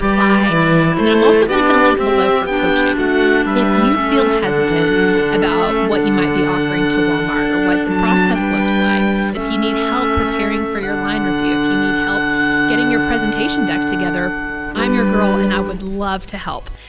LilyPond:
<<
  \new Staff \with { instrumentName = "oboe" } { \time 4/4 \tempo 4 = 122 d''2 c''4 d''4 | e''4 g''4 fis''4 e''4~ | e''4 fis''2 e''4 | fis''1 |
a''4 g''2 e''4~ | e''2 fis''2~ | fis''1~ | fis''2 b'2 | }
  \new Staff \with { instrumentName = "viola" } { \time 4/4 b'2 a'4 g'4~ | g'2 fis'4 b'4 | a'1~ | a'1~ |
a'4 b'2 a'4~ | a'1~ | a'1~ | a'2 g'2 | }
  \new Staff \with { instrumentName = "clarinet" } { \time 4/4 g'4 e'2 d'4 | c'4 d'2. | cis'4 d'2~ d'8 cis'8 | d'1~ |
d'2. cis'4~ | cis'2 d'2~ | d'1~ | d'1 | }
  \new Staff \with { instrumentName = "cello" } { \time 4/4 g4 e4 a4 b4 | c'4 b4 a4 g4 | a4 d8 e8 fis8 d8 a4 | d2. d'4 |
fis4 g2 a4~ | a2 d2~ | d1~ | d2 g2 | }
>>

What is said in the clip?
apply. And then I'm also going to put a link below for coaching. If you feel hesitant about what you might be offering to Walmart or what the process looks like, if you need help preparing for your line review, if you need help getting your presentation deck together, I'm your girl and I would love to help.